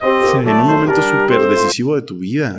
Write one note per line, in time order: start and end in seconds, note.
0.00 0.43 C4
0.00 0.24 C4
0.00 0.42 G4
0.00 0.42 D#5
0.24 0.43 A#3
0.42 0.87 F#3
0.42 0.86 A3
0.42 0.84 A4
0.42 0.67 D5
0.67 0.88 C5
0.84 1.30 G3
0.84 1.29 D4
0.84 1.49 G4
0.84 1.29 A#4
1.29 1.72 A3
1.29 1.72 C4
1.29 1.72 C5
1.54 1.72 F4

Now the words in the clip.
Sí, en un momento súper decisivo de tu vida.